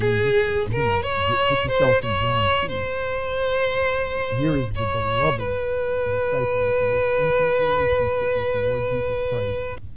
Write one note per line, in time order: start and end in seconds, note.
0.00 0.67 G#4
0.72 1.03 A#4
1.03 1.67 C#5
1.67 2.01 C5
2.01 2.68 C#5
2.68 4.70 C5
4.75 5.38 C#5
5.38 9.77 B4